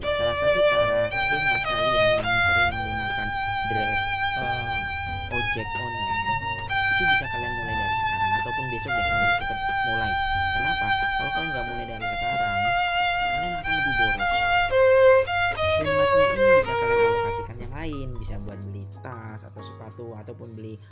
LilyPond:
\new Staff \with { instrumentName = "violin" } { \time 4/4 \tempo 4 = 110 d''2 g''4 dis''4 | f''4 g''2.~ | g''4.~ g''16 gis''8 ais''4.~ ais''16~ | ais''16 g''4 a''2~ a''8.~ |
a''16 f''4 g''2~ g''8.~ | g''2 f''2~ | f''4 g''4 f''4 c''4 | f''8 dis''8 cis''4 c''8 ais'4. | }